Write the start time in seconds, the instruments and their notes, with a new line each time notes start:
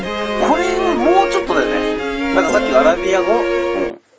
0.00 cello G#3, viola G#4, violin C5 D#5
0.32 viola F#4
0.52 cello A3, viola F4, violin F5
0.78 violin D#5
0.98 cello A#3, violin A#4 C#5
1.44 cello C4, violin G#4 D#5
1.52 viola D#4
1.98 cello C#4, viola C#4, violin F5
2.19 violin A#4
2.46 cello A3, viola C4, violin C5
2.93 cello A#3, viola F4, violin A#4 C#5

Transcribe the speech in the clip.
これはもうちょっとだよね。なんかさっきのアラビア語？うん。